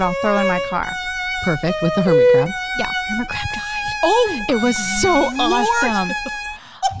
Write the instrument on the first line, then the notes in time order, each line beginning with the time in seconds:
violin
0.00 C#5
0.83 F#5
1.66 D#5
2.06 B4
2.46 F#5
3.28 G#5
4.51 F#5
5.35 G#5